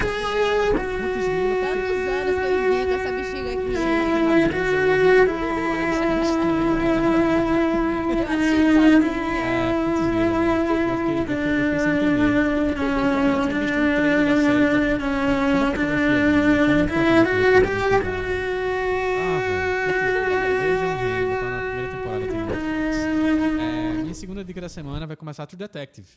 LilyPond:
\new Staff \with { instrumentName = "cello" } { \time 4/4 \tempo 4 = 80 gis'4 fis'2.~ | fis'4 e'4 fis'4 e'4~ | e'2. dis'4 | e'2. d'4~ |
d'4 cis'4 d'2 | cis'4 d'4. e'8 fis'8 g'8 | fis'1~ | fis'4.~ fis'16 e'16 dis'2 | }